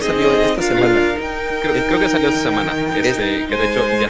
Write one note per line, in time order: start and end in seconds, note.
0.00 0.58 C4
0.00 0.57 D#4
0.00 0.55 G#4
0.00 0.59 D#5
0.55 1.16 D4
0.55 1.15 F4
0.55 3.47 A#4
0.55 1.18 F5
1.15 4.06 D#4
1.15 2.34 D#4
1.15 3.51 G5
2.34 2.92 D#3
2.94 3.49 D#4
3.49 4.07 G#3
3.49 4.08 C5
3.49 4.09 G#5